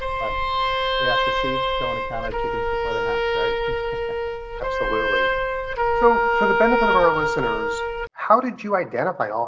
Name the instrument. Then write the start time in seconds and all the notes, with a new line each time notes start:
oboe
0.00 C5
2.32 A#4
4.62 C5
5.76 A#4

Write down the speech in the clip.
But we have to see. Don't want to count our chickens before they hatch, right? Absolutely. So, for the benefit of our listeners, how did you identify all?